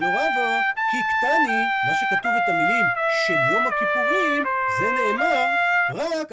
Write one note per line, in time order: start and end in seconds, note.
0.00 0.74 G5
0.75 1.47 A5
1.47 2.22 G5
2.23 2.96 F5
2.96 3.70 E5
3.70 4.44 D5
4.44 5.17 C5
5.17 5.91 F5